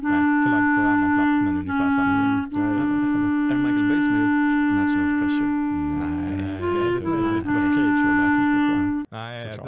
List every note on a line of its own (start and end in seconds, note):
0.00 1.64 D4
1.64 2.46 C#4
2.51 6.59 D4
6.59 7.00 F4
7.01 7.42 E4
7.43 9.05 D4